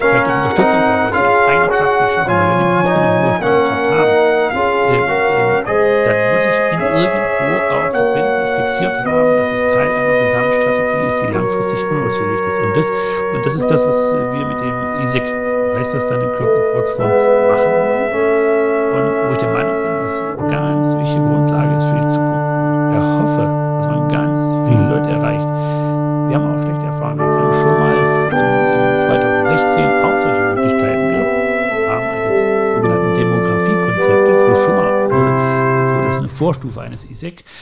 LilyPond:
<<
  \new Staff \with { instrumentName = "trumpet" } { \time 4/4 \tempo 4 = 53 f''16 fis''8. f''8 fis''8 gis''4 fis''4 | f''4 dis''4 e''4 fis''4 | dis''2 cis''2 | dis''2. e''4~ |
e''2 fis''2~ | fis''1 | d''4 g''4 f''4 e''4~ | e''4 d''2 c''4 | }
  \new Staff \with { instrumentName = "horn" } { \time 4/4 ais'4 gis'4 cis''4 ais'4 | gis'8 ais'8 c''4 cis''2 | b'2 ais'2 | b'1 |
a'1~ | a'1 | fis'4 g'2. | a'2 g'2 | }
  \new Staff \with { instrumentName = "trombone" } { \time 4/4 cis'8 dis'8 f'8 fis'8 f'8 dis'8 cis'8 dis'8 | f'8 fis'8 gis'2 fis'4~ | fis'1~ | fis'2. b4 |
cis'2 d'2~ | d'1 | a4 d'2 c'4~ | c'2 b4 e'4 | }
  \new Staff \with { instrumentName = "tuba" } { \time 4/4 ais8 c'8 cis'4 f4 ais4 | cis'4 gis4 cis'4 ais4 | b2 fis2 | b2~ b8 a8 gis4 |
a2 d2~ | d1~ | d4 b2 c'8 b8 | a8 g8 f4 g4 c4 | }
>>